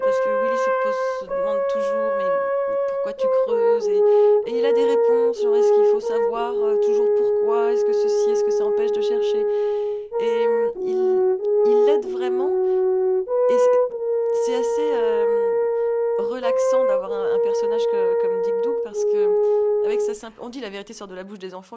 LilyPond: \new Staff \with { instrumentName = "horn" } { \time 4/4 \tempo 4 = 95 c''2 cis''2~ | cis''4 c''8 ais'8 gis'4 ais'4~ | ais'8 gis'4 ais'8 gis'2~ | gis'1 |
ais'4 fis'4 gis'4 fis'4~ | fis'4 b'4 ais'2~ | ais'2 c''4 ais'4~ | ais'2 gis'2 | }